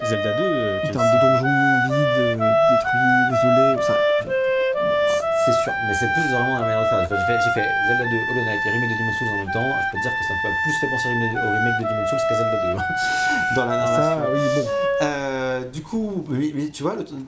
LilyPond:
\new Staff \with { instrumentName = "clarinet" } { \time 4/4 \tempo 4 = 127 dis''2 e''4 fis''4 | d''4 e''4 fis''4 e''4 | d''4 c''4 d''4 e''4 | g''2 e''4 f''4 |
g''4 a''2. | g''4 a''2. | fis''4 e''2 fis''4~ | fis''4 e''4 d''4 cis''4 | }